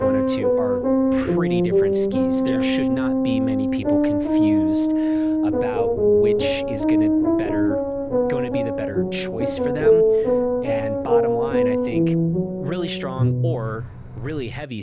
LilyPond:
\new Staff \with { instrumentName = "tuba" } { \time 4/4 \tempo 4 = 141 c'4 b4 c'4 f4 | g4 c'2.~ | c'4 d'4 dis'2~ | dis'4 b8 ais8 gis4 cis'4 |
dis'4 e'8 dis'8 cis'4 b4 | cis'4 fis4 cis'8 b8 a4 | b4 cis'4 ais4 b4 | e4 fis2 b,4 | }